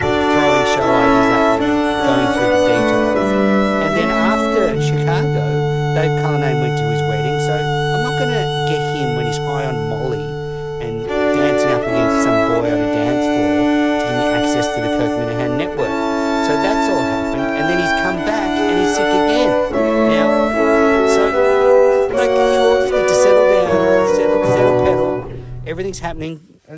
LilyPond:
<<
  \new Staff \with { instrumentName = "violin" } { \time 4/4 \tempo 4 = 76 d''4 e''4 fis''2 | e''2 fis''2~ | fis''1~ | fis''2 d''4 e''4 |
fis''1 | a''2 g''4 fis''4~ | fis''4 e''2. | fis''4 d''4 cis''8 b'4. | }
  \new Staff \with { instrumentName = "horn" } { \time 4/4 a'2. b'4~ | b'4 a'2.~ | a'1~ | a'1~ |
a'1~ | a'2.~ a'8 gis'8 | a'8 b'8 cis''4 a'4 b'4 | cis''4 b'4 ais'4 fis'4 | }
  \new Staff \with { instrumentName = "horn" } { \time 4/4 fis'4 e'4 d'2~ | d'4 cis'4 d'2~ | d'1~ | d'2 fis'4 e'4 |
d'1 | e'1 | d'4 e'8 d'8 e'8 fis'8 g'4 | fis'2 e'8 d'4. | }
  \new Staff \with { instrumentName = "double bass" } { \time 4/4 d'4 cis'4 d'8 cis'8 b8 a8 | g4 a4 d2~ | d1~ | d2 d'4 cis'4 |
d'1 | cis'2. d'4~ | d'4 a4 cis'4 b4 | ais4 b4 fis4 b,4 | }
>>